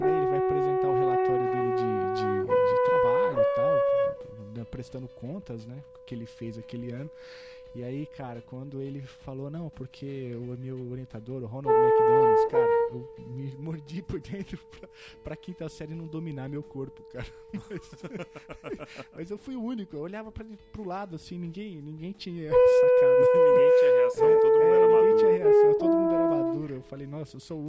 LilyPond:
\new Staff \with { instrumentName = "horn" } { \time 4/4 \tempo 4 = 72 fis'2. b'4 | cis''4 b'2.~ | b'1~ | b'2 a'4 ais'8 a'8~ |
a'1~ | a'1~ | a'2. b'4~ | b'4 a'4. gis'8 e'4 | }